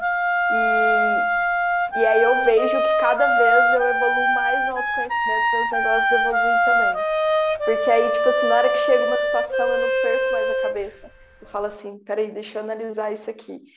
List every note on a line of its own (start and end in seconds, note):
0.00 1.89 F5
1.90 2.53 G5
2.55 3.16 D#5
3.16 3.78 F5
3.78 4.72 G5
4.74 5.06 G#5
5.09 5.71 A#5
5.71 6.31 G5
6.31 6.94 F5
6.94 7.57 D#5
7.59 9.48 D5
9.49 10.75 C5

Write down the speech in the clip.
e, e aí eu vejo que cada vez eu evoluo mais no autoconhecimento, meus negócios evoluem também. Porque aí, tipo assim, na hora que chega uma situação, eu não perco mais a cabeça. Eu falo assim, peraí, deixa eu analisar isso aqui.